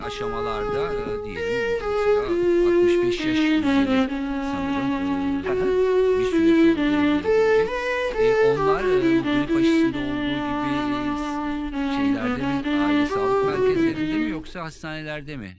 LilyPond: \new Staff \with { instrumentName = "viola" } { \time 4/4 \tempo 4 = 133 gis'2. ais'4 | gis'4 f'2 dis'4 | cis'8 c'8 cis'2. | fis'2 e'4 d'4 |
a'4 b'4 a'4 g'8 fis'8 | e'8 d'8 e'4 d'2~ | d'2 cis'4 b8 cis'8 | d'4 g'4 fis'8 e'8 dis'4 | }